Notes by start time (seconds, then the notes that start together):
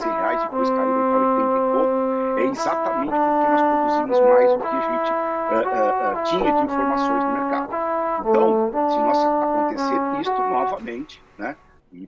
0.00 E4
0.51 C4
2.55 E4
3.10 D4
4.07 B3
4.63 E4
5.64 F#4
6.14 E4
6.42 D4
6.66 C#4
7.71 E4
8.22 A3
8.72 D4
9.74 C#4
10.24 F#4